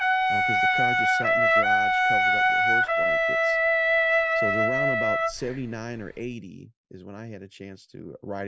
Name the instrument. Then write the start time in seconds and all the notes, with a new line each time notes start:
trumpet
0.00 F#5
1.23 E5
1.63 F#5
2.87 E5